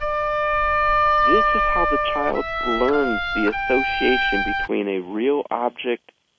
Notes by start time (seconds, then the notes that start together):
0.00 D5
2.33 E5
2.92 F5
3.52 G5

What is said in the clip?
This is how the child learns the association between a real object